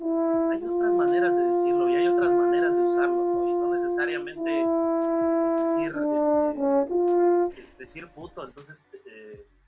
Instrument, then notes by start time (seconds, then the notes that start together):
horn
0.00 E4
0.61 F4
4.36 E4
5.93 D4
6.55 C#4
6.89 F4